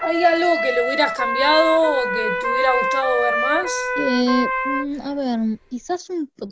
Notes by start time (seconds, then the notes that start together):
0.00 E5
1.17 C5
1.82 B4
2.44 C5
3.02 D5
3.63 B4
4.27 C5